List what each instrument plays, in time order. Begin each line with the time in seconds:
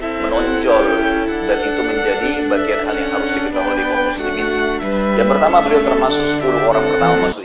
0.00 cello C4, viola E4, violin A4 E5
0.33 violin F#5
0.64 cello C#4, violin G5
1.27 cello D4, violin F#5
1.61 viola D4
2.54 violin E5
2.87 cello C#4, violin F#5
3.49 cello B3, violin B4 G5
4.17 cello A3, violin F#4 F#5
4.78 cello G3, violin B4 E5
5.43 cello A3, viola C#4, violin A4
6.04 cello D3, viola D4, violin F#5
6.40 violin G4 E5
6.70 viola C4, violin A4 F#5
6.99 cello E3
7.19 cello F#3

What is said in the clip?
menonjol dan itu menjadi bagian hal yang harus diketahui di kaum muslimin. Yang pertama beliau termasuk 10 orang pertama masuk